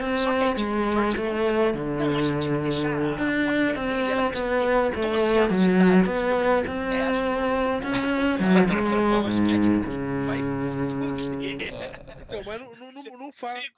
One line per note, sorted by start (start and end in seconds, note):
0.00 0.56 C4
0.56 1.14 G#3
1.16 1.73 A3
1.73 3.17 D3
3.17 3.75 D4
3.75 4.33 C4
4.33 4.91 B3
4.95 5.49 A3
5.49 6.06 F#3
6.06 6.63 B3
6.66 7.82 C4
7.82 8.39 C#4
8.39 8.68 F#3
8.69 9.24 G#3
9.24 9.82 G#2
9.85 11.58 C#3